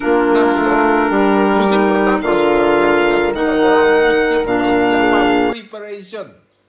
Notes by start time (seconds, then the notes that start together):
0.00 A#3 D4 F4 A#4
0.55 A3
1.08 G3 G4
1.68 D#4
2.21 D3 F4 A#4 F5
3.32 D#3 D#4 F#5
4.44 A#2 D4 F5
4.99 G#4